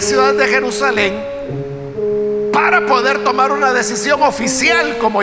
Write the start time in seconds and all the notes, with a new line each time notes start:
0.00 G#3
0.98 C#4
1.49 C#3
1.94 G#3
4.16 C#4
4.41 C4
4.65 A#3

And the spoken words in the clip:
ciudad de Jerusalén para poder tomar una decisión oficial como